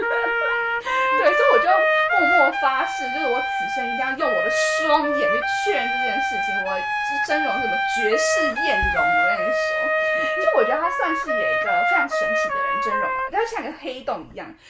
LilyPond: \new Staff \with { instrumentName = "trumpet" } { \time 4/4 \tempo 4 = 144 ais'2 c''4 d''4 | dis''4 f''4 g''2~ | g''2 dis''2 | d''4 g''2. |
gis''4. g''2 dis''8~ | dis''8 gis''4 f''4 dis''4.~ | dis''2 cis''4 dis''4 | f''4 dis''4 cis''4 c''4 | }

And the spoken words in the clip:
对，所以我就默默发誓，就是我此生一定要用我的双眼去确认这件事情。我是真容什么绝世艳容，我跟你说，就我觉得他算是有一个非常神奇的人，真容啊，他像一个黑洞一样，